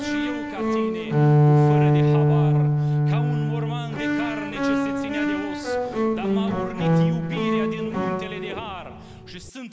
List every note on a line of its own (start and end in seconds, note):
0.00 0.57 D4
0.57 1.11 A3
1.11 3.94 D3
3.96 4.53 D4
4.54 5.09 C#4
5.09 5.63 D4
5.63 5.92 B3
5.94 6.21 A3
6.21 6.49 G3
6.50 6.79 F#3
6.79 7.36 E3
7.36 7.92 A3
7.93 8.49 F#3